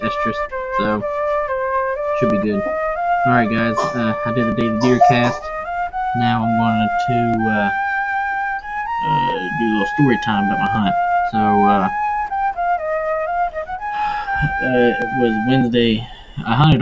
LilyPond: \new Staff \with { instrumentName = "flute" } { \time 4/4 \tempo 4 = 122 d''4 c''4 d''4 c''4 | d''4 dis''4 f''4 d''4~ | d''2. dis''8 f''8 | fis''4 f''2 g''4~ |
g''4. gis''8 ais''4 gis''4~ | gis''4 g''4 f''4 g''4 | gis''4 g''8 f''8 dis''4 f''8 dis''16 fis''16 | gis''4 g''2. | }